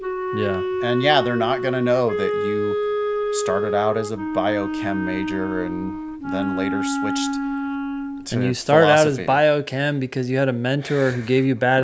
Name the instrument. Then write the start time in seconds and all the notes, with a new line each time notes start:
clarinet
0.00 F#4
2.05 G#4
4.13 D#4
6.19 C#4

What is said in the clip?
Yeah. And yeah, they're not going to know that you started out as a biochem major and then later switched and you started out as biochem because you had a mentor who gave you bad